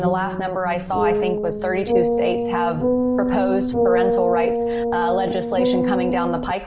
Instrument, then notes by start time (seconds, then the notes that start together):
tuba
0.00 F#3
0.94 G#3
1.86 A#3
2.80 B3
3.73 A#3
5.56 B3